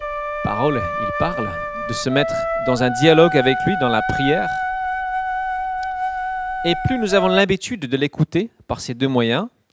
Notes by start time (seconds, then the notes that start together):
0.00 D5
2.07 E5
2.76 F#5
7.08 E5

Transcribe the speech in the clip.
il parle, de se mettre dans un dialogue avec lui, dans la prière. Et plus nous avons l'habitude de l'écouter par ces deux moyens,